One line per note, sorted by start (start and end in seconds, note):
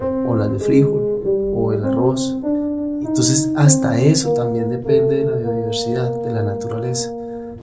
0.00 0.59 C4
0.59 1.20 G#3
1.23 1.82 G3
1.82 2.43 C4
2.43 3.04 D4
3.04 3.63 D#4
3.63 4.23 C4
4.23 4.83 A#3
4.85 5.44 A3
5.44 7.56 A#3